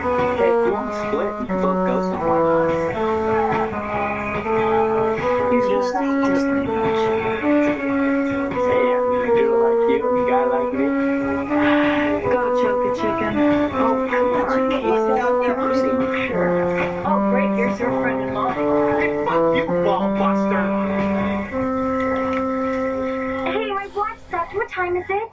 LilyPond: \new Staff \with { instrumentName = "bassoon" } { \time 4/4 \tempo 4 = 81 b8 ais8 gis4 fis4 e4 | a4 gis4 a4 b4 | cis'4 a4 d'8 cis'4 b8~ | b8 ais4 b4 cis'4 d'8~ |
d'8 b4 e'8 d'8 c'8 b8 c'8 | a8 b8 c'4 f4 g4 | c4 d4 e8 f8 g4~ | g4 c'2. | }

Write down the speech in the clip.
Hey, if you want to split, we can both go somewhere. You don't have to do it very much. Hey, I a girl like you and a guy like me. Go choke a chicken. Oh, come on, Casey. I'm kidding, sure. Oh, great, here's your friend and mine. Hey, fuck you, ball buster. Hey, my watch stopped. What time is it?